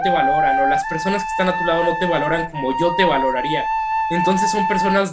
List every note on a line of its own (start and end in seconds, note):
0.00 0.81 G5
0.81 2.48 A5
2.53 3.35 A#5
3.35 4.97 A5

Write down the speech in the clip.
te valoran, o las personas que están a tu lado no te valoran como yo te valoraría. Entonces son personas